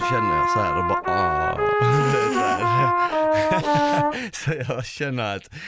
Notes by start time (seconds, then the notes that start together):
0.00 F4
1.04 F#4
1.56 G#4
2.33 F#4
2.60 F4
3.11 D#4
3.63 D4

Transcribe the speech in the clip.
känner jag så här och bara ah. så, jag känner att,